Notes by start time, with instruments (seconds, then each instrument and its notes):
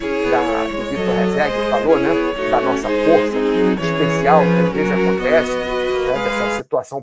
0.00 cello C#4, viola E4, violin G#4 C#5
0.22 cello B3
0.45 cello A3, violin C#5
0.71 cello G#3
0.94 cello F#3, viola A4, violin D#5
1.40 cello G#3, viola G#4, violin C5
1.86 cello C#4, viola E4, violin G#4 C#5
2.12 cello B3
2.36 cello A3, viola D#4, violin F#4
2.61 viola C#4
2.82 cello G#3, viola D#4, violin G#4 C5
3.29 viola C4, violin D#4 G#4
3.53 cello F#3
3.77 cello E3, viola C#4, violin G#4 C#5
4.26 cello F3, violin B4
4.71 cello F#3, violin F#4 A#4
5.18 viola B3, cello B3, violin D#5
5.66 viola F#4, violin B4
5.90 cello A#3
6.13 cello G#3, viola G#4, violin F5